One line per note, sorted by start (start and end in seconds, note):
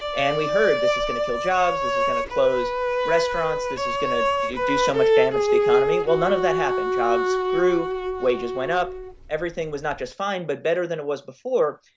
0.00 1.51 D5
1.51 2.26 C#5
2.30 3.76 B4
3.76 4.52 C#5
4.55 4.93 B4
4.93 5.31 A4
5.31 6.06 G#4
6.06 9.10 F#4